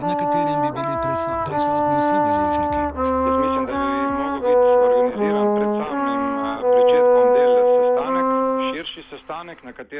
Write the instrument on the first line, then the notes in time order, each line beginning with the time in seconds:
trombone
0.00 D4
0.75 E4
1.49 D4
2.94 C4
3.68 C#4
4.39 B3
5.14 G#3
5.87 C#4
6.60 B3
8.04 C4